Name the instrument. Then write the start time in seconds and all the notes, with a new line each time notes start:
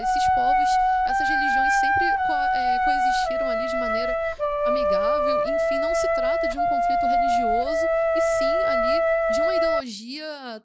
flute
0.00 F#5
1.08 G5
2.17 F#5
3.25 E5
4.38 D5
5.44 E5
6.56 F5
7.64 E5